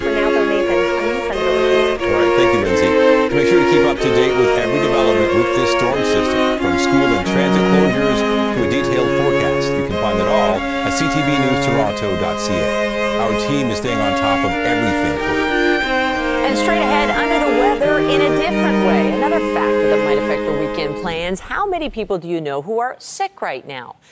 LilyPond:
<<
  \new Staff \with { instrumentName = "violin" } { \time 4/4 \tempo 4 = 91 cis''2 dis''4 cis''4 | c''4 ais'4 dis''2 | cis''4 dis''4 f''4 dis''4~ | dis''4 cis''2 dis''4 |
f''2 dis''2~ | dis''4 f''2 g''4~ | g''4 f''2 dis''4~ | dis''4 c''2. | }
  \new Staff \with { instrumentName = "violin" } { \time 4/4 gis'4 ais'4 c''4 ais'4 | a'4 ais'4 a'8 ais'8 c''4~ | c''8 ais'8 gis'8 fis'8 f'4 ais'4 | gis'2. c''4 |
cis''2 c''2~ | c''4 cis''4 ais'2 | c''2 ais'8 gis'8 g'4 | ais'4 gis'2. | }
  \new Staff \with { instrumentName = "viola" } { \time 4/4 f'2 fis'4 f'4 | dis'4 f'4 fis'4 f'4~ | f'4 dis'4 cis'2 | c'4 f'2 gis'4~ |
gis'1~ | gis'2. g'8 f'8 | dis'2 d'4 dis'4~ | dis'1 | }
  \new Staff \with { instrumentName = "cello" } { \time 4/4 cis'4 ais4 a4 ais4 | c'4 cis'4 c'8 ais8 a4 | ais4 c'4 cis'4 fis4 | gis4 cis2 gis4 |
cis'4 cis4 gis2~ | gis4 cis'4 d'4 dis'8 d'8 | c'8 ais8 gis4 ais4 dis4 | g4 gis2. | }
>>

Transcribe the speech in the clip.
For now, though, Nathan, I'm going to send it over to you. All right, thank you, Lindsay. And make sure to keep up to date with every development with this storm system, from school and transit closures to a detailed forecast. You can find it all at ctvnewstoronto.ca. Our team is staying on top of everything for you. And straight ahead, under the weather in a different way. Another factor that might affect your weekend plans. How many people do you know who are sick right now?